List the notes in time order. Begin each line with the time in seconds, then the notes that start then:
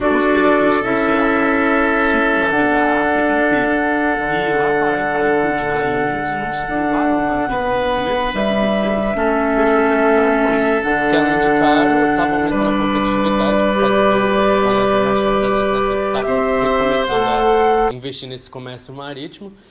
0.00 D4 F#4 A4 D5
0.83 C#4 E4 E5
2.48 D4 F#5
4.18 D3
6.68 D4
7.49 B3 B4
8.33 G3 E5
9.15 A3 C#4 A4
10.82 D3 D4 F#5
12.49 G3 B4 D5
13.74 G4
16.21 C4 C5 E5
17.07 A3 A4 F#5